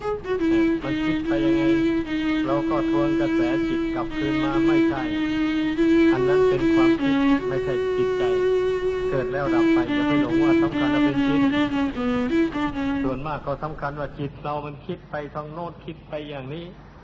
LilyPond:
\new Staff \with { instrumentName = "viola" } { \time 4/4 \tempo 4 = 146 gis'8 fis'8 e'4 dis'4 e'4~ | e'4 dis'4 e'2~ | e'2 dis'4 e'4 | dis'2 e'4 fis'4 |
e'4 cis'4 fis'2~ | fis'2. e'4 | d'4 e'4 d'4 cis'4 | d'8 cis'8 b4 e'8 d'8 cis'4 | }